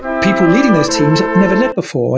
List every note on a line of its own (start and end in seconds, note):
0.00 0.64 C4
0.00 1.72 E4
0.00 0.87 G4
0.00 0.46 E5
0.46 0.87 D5
0.68 0.88 B3
0.87 1.72 A3
0.87 1.72 A4
0.87 1.72 C5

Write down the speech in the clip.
people leading those teams have never led before.